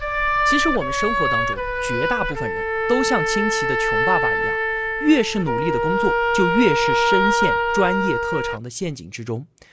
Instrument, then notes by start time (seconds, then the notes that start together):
oboe
0.00 D5
0.80 C#5
1.56 B4
2.34 A4
5.45 A#4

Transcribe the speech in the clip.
其实我们生活当中绝大部分人都像清奇的穷爸爸一样，越是努力的工作，就越是深陷专业特长的陷阱之中。